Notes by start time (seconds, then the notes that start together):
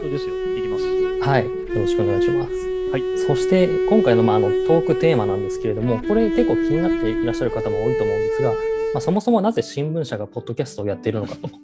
0.00 F#4
1.67 F4
2.47 F#4
5.84 B3
6.03 E4
7.48 A4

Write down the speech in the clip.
当ですよ。行きます。はい、よろしくお願いします。はい。そして、今回の,、まあ、あのトークテーマなんですけれども、これ結構気になっていらっしゃる方も多いと思うんですが、まあ、そもそもなぜ新聞社がポッドキャストをやっているのかと